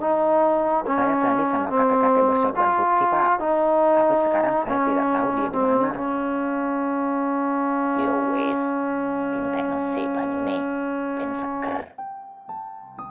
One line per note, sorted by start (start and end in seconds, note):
0.00 0.85 D#4
0.86 1.69 C#4
1.69 2.53 C4
2.55 3.39 F4
3.39 4.66 D#4
4.68 5.51 C#4
5.51 5.93 C4
5.95 11.82 C#4